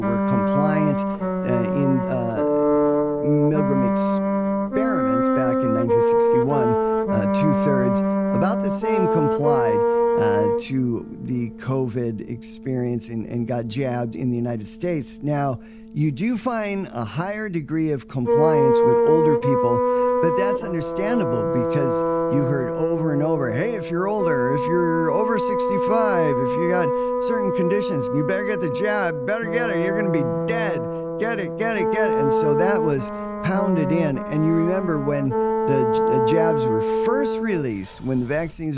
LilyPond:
\new Staff \with { instrumentName = "bassoon" } { \time 4/4 \tempo 4 = 51 g4 fis4 d4 g4 | c'4 ais8 a8 g4. a8 | ais4 a2.~ | a2.~ a8 ais8~ |
ais8 b4 e2~ e8~ | e8 b2.~ b8~ | b4 e2 a4 | gis8 fis8 gis4 a2 | }